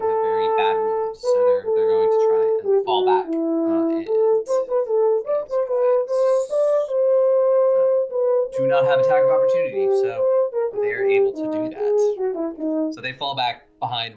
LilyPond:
\new Staff \with { instrumentName = "horn" } { \time 4/4 \tempo 4 = 148 a'2. b'4 | a'2~ a'8 g'8 fis'4 | e'2 a'4 c''8 b'8 | a'4 d''8 c''8 b'4 c''4 |
d''4 c''2. | b'4 c''2. | g'4 c''4 ais'8 gis'8 g'4 | dis'4 gis'4 fis'8 e'8 dis'4 | }